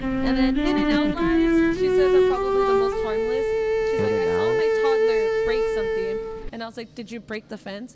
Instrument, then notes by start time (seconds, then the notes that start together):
viola
0.00 C4
0.55 D4
1.19 E4
1.75 F#4
2.34 G4
2.91 A4